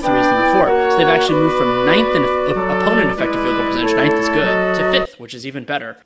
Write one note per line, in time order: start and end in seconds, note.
0.00 0.63 B3
0.00 0.34 D4
0.00 0.64 D5
0.00 0.64 G5
0.34 0.65 E4
0.64 1.28 A#3
0.64 3.17 F#4
0.64 1.27 C#5
0.64 1.27 F#5
1.27 2.54 B3
1.27 2.54 B4
1.27 3.79 D5
2.54 3.16 F#3
2.54 3.16 A4
3.16 3.79 G#3
3.16 4.42 E4
3.16 3.80 B4
3.80 4.41 A3
3.80 5.06 A4
3.80 4.43 C#5
4.41 5.04 F#3
4.41 5.06 F#4
4.41 5.06 D#5